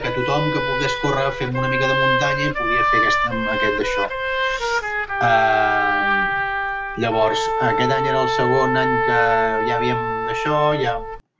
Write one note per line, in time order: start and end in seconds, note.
0.00 1.51 B4
1.53 2.54 C5
2.54 3.30 D5
3.30 3.81 C5
3.82 4.07 B4
4.09 4.60 C5
4.60 4.81 A#4
4.81 5.07 G#4
5.08 7.09 G4
7.09 11.16 A4